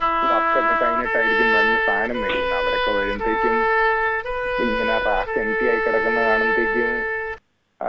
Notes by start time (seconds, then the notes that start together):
0.00 E4
1.04 A4
2.13 B4
3.19 A4
4.24 B4
5.26 A4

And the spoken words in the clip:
വർക്കൊക്കെ കഴിഞ്ഞിട്ടായിരിക്കും വന്ന് സാധനം മേടിക്കുന്നത്. അവരൊക്കെ വരുമ്പോഴത്തേക്കും ഇങ്ങനെ റാക്ക് എം ടി ആയി കിടക്കുന്ന കാണുമ്പോഴത്തേക്കും